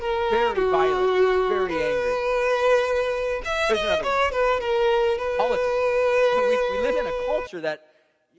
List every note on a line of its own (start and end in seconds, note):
0.00 0.55 A#4
0.55 1.69 F#4
1.69 3.42 B4
3.44 3.73 E5
3.73 4.02 D#5
4.03 4.31 C#5
4.31 4.60 B4
4.60 5.18 A#4
5.18 7.47 B4